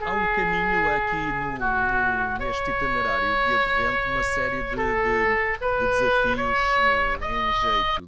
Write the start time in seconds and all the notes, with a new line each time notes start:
0.00 G#4
1.59 F#4
2.39 C#5
4.76 A4
5.61 B4
6.36 C#5
7.21 D#5